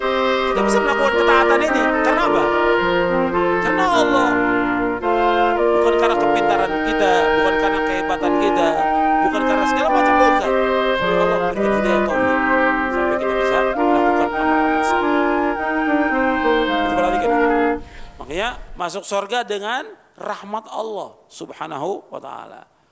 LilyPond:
<<
  \new Staff \with { instrumentName = "flute" } { \time 4/4 \tempo 4 = 108 dis''2 d''4 dis''4 | d''4 c''2 ais'4~ | ais'4 f''4 d''8 dis''8 f''4 | g''2~ g''8. gis''4 g''16~ |
g''8. gis''4 g''4 dis''4 d''16~ | d''16 dis''16 f''16 dis''4 c''4. d''8 dis''16~ | dis''8. f''4 g''4~ g''16 gis''4 | g''2 f''2 | }
  \new Staff \with { instrumentName = "oboe" } { \time 4/4 c''4 ais'2 g'8 a'8 | ais'2 a'4 f'4~ | f'4 c''4 ais'2~ | ais'1~ |
ais'8. c''4 d''4 c''4~ c''16~ | c''8. b'4 g'2 c''16~ | c''8. ais'2.~ ais'16~ | ais'4 c''2 ais'8 gis'8 | }
  \new Staff \with { instrumentName = "clarinet" } { \time 4/4 g'2 f'4 dis'4 | f'4. c'8 f'8 dis'8 d'4~ | d'4 f'2. | dis'2~ dis'8. f'4 dis'16~ |
dis'4.~ dis'16 d'4 g'4 gis'16~ | gis'8. g'8 f'8 dis'4. f'8 g'16~ | g'8. f'4 dis'4 f'4~ f'16 | dis'2. d'4 | }
  \new Staff \with { instrumentName = "bassoon" } { \time 4/4 c'4 g8 gis8 ais4 c'4 | d8 dis8 f2 ais,4~ | ais,4 a4 ais4 d4 | dis2~ dis8. d'4 dis'16~ |
dis'8. c'4 b4 c'4 f16~ | f8. g4 c'2~ c'16~ | c'8. d'4 dis'4~ dis'16 d'4 | dis'8 d'8 c'8 ais8 gis4 ais4 | }
>>